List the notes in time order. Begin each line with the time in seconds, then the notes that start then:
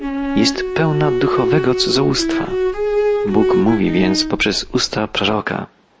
0.00 C#4
0.54 F#4
2.18 E4
2.47 F#4
2.73 G#4
3.28 F#4
3.66 E4
3.84 D#4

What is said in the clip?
jest pełna duchowego cudzołóstwa. Bóg mówi więc poprzez usta proroka.